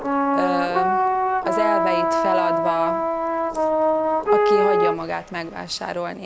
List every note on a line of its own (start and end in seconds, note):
0.00 0.71 C#4
0.74 1.43 F#4
1.43 3.54 E4
3.54 4.24 D#4
4.26 4.97 G#4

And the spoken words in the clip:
ö, az elveit feladva, aki hagyja magát megvásárolni.